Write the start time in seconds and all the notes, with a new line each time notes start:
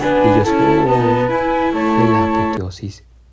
0.00 B3 D4 B4 G#5
0.43 C#4 E4 A4 A5
0.86 B3 D#4 B4
1.28 E4 G#5
1.72 A3 C#5 A5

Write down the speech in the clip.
y ellos Oh, fue la apoteosis.